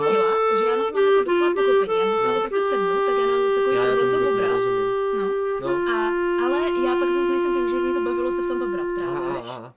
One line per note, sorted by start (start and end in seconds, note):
0.01 0.93 A4
0.93 1.25 G4
1.25 1.54 F4
1.54 1.86 G4
1.86 2.48 A4
2.50 5.62 G4
5.64 9.39 F4